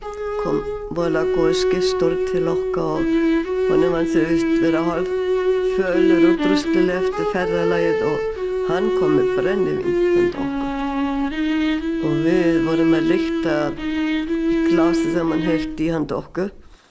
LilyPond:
\new Staff \with { instrumentName = "viola" } { \time 4/4 \tempo 4 = 122 gis'2 fis'2~ | fis'2 e'4 fis'4 | e'2 fis'2 | e'4 d'8 e'8 fis'8 gis'8 a'4~ |
a'4 fis'2. | f'4 cis'2 dis'4 | e'1 | dis'4 e'2 dis'4 | }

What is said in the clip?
kom volið að góða skipstór til okka og honum var þau vist vera hálf fölur og drusluleg eftir ferðalagið og hann kom með brennivín handa okkur. Og við vorum að lykta í glasi sem hann hefði í handa okkur.